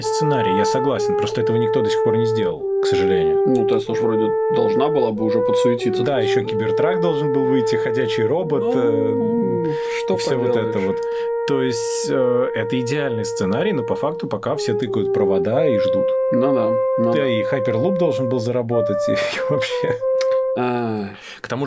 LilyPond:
\new Staff \with { instrumentName = "horn" } { \time 4/4 \tempo 4 = 93 a'4. gis'8 a'2 | g'2 a'2 | b'4 fis'8 g'8 a'2~ | a'4 ais'2.~ |
ais'1~ | ais'2~ ais'8 gis'8 g'4 | c''1~ | c''4 d''4 c''8 b'8 c''4 | }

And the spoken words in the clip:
сценарий, я согласен. Просто этого никто до сих пор не сделал, к сожалению. Ну, Тесла ж вроде должна была бы уже подсуетиться. Да, еще кибертрак должен был выйти, ходячий робот. Ну, э, что все вот поделаешь. это вот. То есть э, это идеальный сценарий, но по факту пока все тыкают провода и ждут. Ну да. ну Да да. и Hyperloop должен был заработать, и вообще. А, К тому